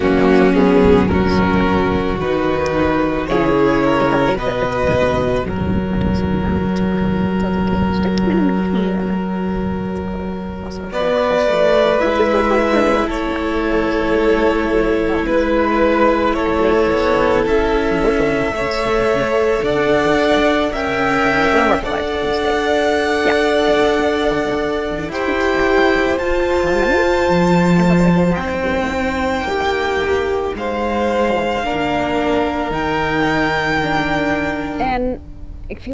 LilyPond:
<<
  \new Staff \with { instrumentName = "violin" } { \time 4/4 \tempo 4 = 55 fis'8 gis'8 ais'4 b'4 cis''4 | dis''4 cis''2.~ | cis''2 d''4 e''4 | cis''2 b'4 cis''4 |
e''2 fis''4 g''4 | fis''2. g''4 | a''2 g''2 | f''2 g''2 | }
  \new Staff \with { instrumentName = "violin" } { \time 4/4 cis'4 fis'2 gis'8 ais'8 | b'4 ais'2.~ | ais'2 b'2 | a'2 b'4 a'4~ |
a'4 cis''4 d''4 e''4 | d''2. c''4~ | c''2. g'4 | c''4 ais'2. | }
  \new Staff \with { instrumentName = "viola" } { \time 4/4 ais8 b8 cis'4 dis'4 e'4 | fis'1~ | fis'2. e'4~ | e'1~ |
e'4 a'2 ais'4 | a'2. g'4 | f'2 dis'2~ | dis'4 d'4 dis'4 d'4 | }
  \new Staff \with { instrumentName = "cello" } { \time 4/4 fis2 dis4 cis4 | b,4 fis2.~ | fis2 b8 a8 gis4 | a2 gis4 a8 b8 |
cis'4 a4 d'4 cis'4 | d'2. e'4 | f'4 f4 c'4 ais4 | gis4 ais4 dis2 | }
>>